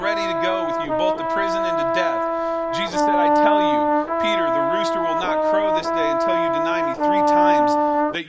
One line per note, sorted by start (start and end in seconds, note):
0.00 0.87 E4
0.87 1.16 D#4
1.16 2.91 E4
2.91 4.07 D4
4.07 5.23 E4
5.26 5.83 D#4
5.83 6.97 E4
6.97 8.14 D4